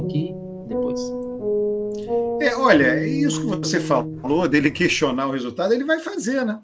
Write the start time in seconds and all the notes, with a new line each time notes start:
0.00 F#3
0.70 B3
1.39 G#3
2.07 A#3
2.77 D#3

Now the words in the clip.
aqui, depois. É, olha, isso que você falou dele questionar o resultado, ele vai fazer, né?